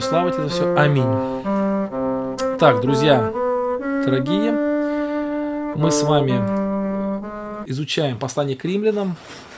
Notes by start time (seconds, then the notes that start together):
0.00 C4
0.48 F3
0.94 C3
1.43 G3
1.89 C3
2.36 C4
2.57 B3
2.86 A3
3.32 B3
3.79 C#4
4.24 D4
5.78 D3
6.27 G3
7.20 G#3